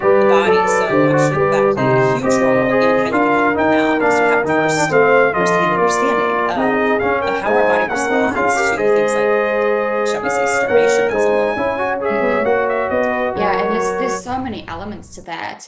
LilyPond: <<
  \new Staff \with { instrumentName = "trumpet" } { \time 4/4 \tempo 4 = 135 d''1 | c''4 dis''2 f''4 | g''4 f''4 g''4 f''4 | dis''4 d''4.~ d''16 dis''4 f''16~ |
f''16 g''8 gis''4 fis''4 f''4 dis''16~ | dis''2. f''4 | fis''4 gis''2 e''4 | fis''8 e''8 dis''4 cis''2 | }
  \new Staff \with { instrumentName = "horn" } { \time 4/4 b'4 a'8 b'8 c''4 b'4 | g'4 c''2 ais'4~ | ais'2. c''4 | a'8. ais'2 gis'4~ gis'16~ |
gis'16 ais'8 c''4 ais'4 gis'8 ais'8 c''16~ | c''2. cis''4~ | cis''4 c''4 cis''2~ | cis''4. b'8 ais'2 | }
  \new Staff \with { instrumentName = "trombone" } { \time 4/4 g'4 a'4 g'8 fis'8 g'4 | dis'4 g'4 gis'4 f'4 | dis'4 d'4 dis'8. d'16 c'4 | f'2~ f'8. dis'4 cis'16~ |
cis'8. dis'4 cis'8 dis'8 f'8 g'8 gis'16~ | gis'1 | ais'4 dis'4 e'8 fis'8 gis'4 | fis'1 | }
  \new Staff \with { instrumentName = "tuba" } { \time 4/4 g4 fis4 d4 g4 | c4 c'2 d'4 | dis'4 ais4 dis4 a4 | f4 ais4.~ ais16 c'4 cis'16~ |
cis'8. gis4 ais8 c'8 cis'4 gis16~ | gis2. cis'4 | ais4 gis4 cis'4. b8 | ais4 b4 fis2 | }
>>